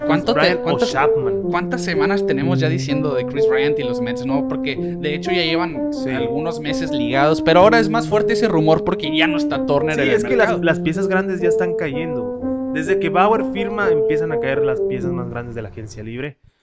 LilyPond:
\new Staff \with { instrumentName = "tuba" } { \time 4/4 \tempo 4 = 126 d'8 cis'8 b4 a8 g8 f4 | g4 c4 c'8 b8 a4 | b4 c'4 f4 f'8 e'8 | d'8 c'8 ais4 c'8 d'8 dis'4 |
dis4 gis2 dis'8 d'8 | c'8 ais8 gis8 g8 f4 g4 | a4 b4 c'4 g4 | c'8 ais8 a4 ais8 a8 g8 f8 | }